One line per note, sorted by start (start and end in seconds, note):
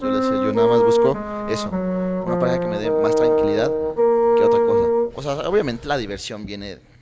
0.00 0.54 C4
0.54 1.10 A#3
1.12 1.69 G#3
1.70 2.24 F#3
2.24 2.80 F3
2.80 3.94 D#3
3.95 5.08 A#3